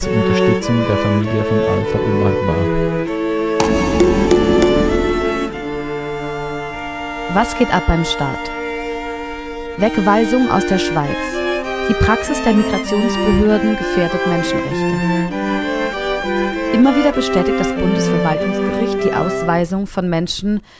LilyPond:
<<
  \new Staff \with { instrumentName = "violin" } { \time 4/4 \tempo 4 = 98 cis''4 d''4 cis''4 b'4~ | b'4 cis''2 d''4 | e''4 f''2.~ | f''1 |
g''2 gis''4 g''4 | a''8 ais''16 c'''16 ais''4 g''2 | a''4 g''2~ g''8 f''8 | e''8 f''8 d''2 e''4 | }
  \new Staff \with { instrumentName = "violin" } { \time 4/4 a'4 b'4 a'2 | gis'4 a'2.~ | a'2. ais'4~ | ais'1~ |
ais'2 c''8 d''8 dis''4~ | dis''4 d''4 c''2~ | c''4 b'8 c''8 d''8 b'8 c''8 d''8 | g'4 a'4 g'2 | }
  \new Staff \with { instrumentName = "viola" } { \time 4/4 fis'4 e'2 fis'4 | e'2. d'4~ | d'8 cis'8 d'2.~ | d'1 |
dis'4 f'4 dis'8 f'8 g'4 | c'4 g'8 f'8 e'8 f'8 g'8 e'8 | f'8 e'8 d'4 g'8 f'8 e'8 d'8 | c'4. b16 a16 b4 g4 | }
  \new Staff \with { instrumentName = "cello" } { \time 4/4 fis4 gis4 a4 d4 | e4 a4. g8 fis8 d8 | a4 d2 ais4~ | ais1 |
dis'4 d'4 c'4. ais8 | a4 g4 c'8 d'8 e'8 c'8 | f4 g8 a8 b8 g8 a8 b8 | c'4 f4 g4 c4 | }
>>